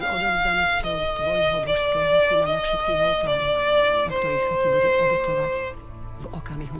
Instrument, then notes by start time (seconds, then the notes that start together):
violin
0.00 F5
0.83 D#5
1.66 D5
2.45 D#5
3.27 D5
4.09 C5